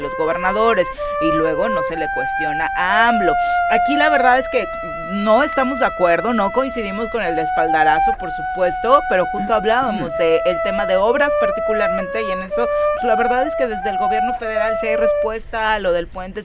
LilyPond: \new Staff \with { instrumentName = "flute" } { \time 4/4 \tempo 4 = 125 c''2 d''4 c''4 | g''2 f''2~ | f''4 e''2.~ | e''2. fis''4 |
g''4 fis''2.~ | fis''4 e''2 d''4 | e''4 cis''4 d''4 fis''4 | e''8 fis''16 g''16 fis''4 e''4 d''4 | }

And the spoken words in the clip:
los gobernadores y luego no se le cuestiona a AMLO. Aquí la verdad es que no estamos de acuerdo, no coincidimos con el espaldarazo supuesto, pero justo hablábamos del el tema de obras particularmente y en eso, pues la verdad es que desde el gobierno federal si hay respuesta a lo del puente